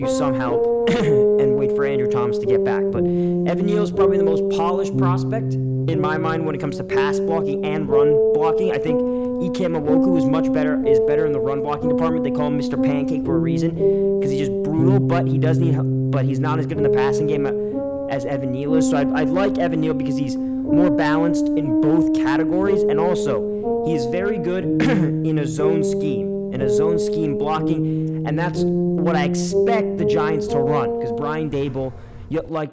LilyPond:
\new Staff \with { instrumentName = "tuba" } { \time 4/4 \tempo 4 = 61 c'8 ais8 gis4. g8 f4 | g4 c4 fis4 g4 | a4 b4 c'4 a4 | b4 c'8 e8 g4 c4~ |
c4 gis4 cis'4 c'4~ | c'4 d'4 dis'4 gis4 | ais4 dis4 g4 gis4 | dis4 f4 g8 gis8 ais4 | }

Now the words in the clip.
you some help and wait for Andrew Thomas to get back. But Evan Neal is probably the most polished prospect in my mind when it comes to pass blocking and run blocking. I think Ikem Ekwonu is much better is better in the run blocking department. They call him Mr. Pancake for a reason because he's just brutal, but he does need but he's not as good in the passing game uh, as Evan Neal is. So I'd like Evan Neal because he's more balanced in both categories and also he's very good in a zone scheme, in a zone scheme blocking, and that's what I expect the Giants to run because Brian Daboll like